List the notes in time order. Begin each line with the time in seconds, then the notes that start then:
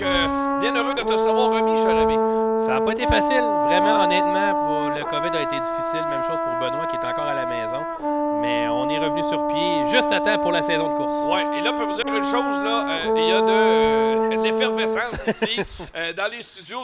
0.00 C#4
1.02 A3
3.00 D4
5.04 E4
8.00 D4
12.00 C#4
13.03 A3